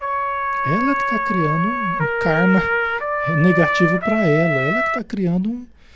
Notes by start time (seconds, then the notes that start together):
0.00 C#5
2.00 A#4
3.00 D5
4.01 E5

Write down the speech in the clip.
Ela que está criando um, um, karma negativo para ela. Ela que está criando um,